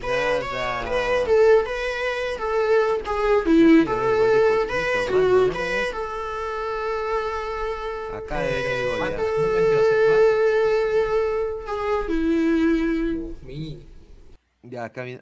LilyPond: \new Staff \with { instrumentName = "viola" } { \time 4/4 \tempo 4 = 144 b'4 cis''4 b'4 a'4 | b'4.~ b'16 a'4. gis'8.~ | gis'16 e'4 a'2 b'8.~ | b'16 fis'4 b'4 a'4.~ a'16~ |
a'1 | b'2 a'2~ | a'1 | gis'4 e'2. | }